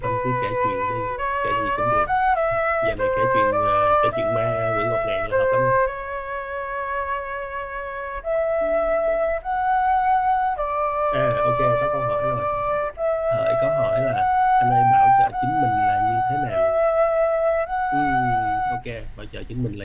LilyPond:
\new Staff \with { instrumentName = "flute" } { \time 4/4 \tempo 4 = 102 b'2 cis''4 d''8 fis''8 | e''4 c''4 d''4 e''4~ | e''4 c''4 cis''2~ | cis''2 e''2 |
fis''2 d''2~ | d''2 e''2 | fis''4 g''4 fis''2 | e''2 fis''2 | }